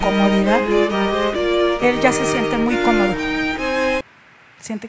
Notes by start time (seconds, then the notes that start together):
0.00 G3 D#4 A#4 D#5
0.44 G#3 G#4 C5
0.66 F4 D5
0.89 G3 G4 A#4 D#5
1.10 G#3 C5
1.33 A#3 F4 A#4 D5
1.78 D#3 G4 D#5
2.68 D4 F4 F5
3.11 D#4
3.18 G5
3.57 C4 C5 G#5